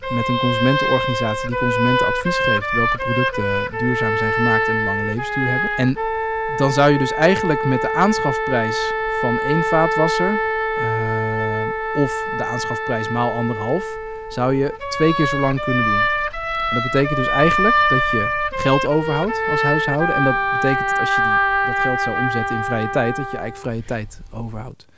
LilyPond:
\new Staff \with { instrumentName = "oboe" } { \time 4/4 \tempo 4 = 81 c''2 b'4 c''8 d''8 | c''8 b'8 a'2 gis'4 | a'1~ | a'1~ |
a'1 | cis''4 d''4 e''4 d''4~ | d''4 c''8 ais'8 a'4 g'4~ | g'1 | }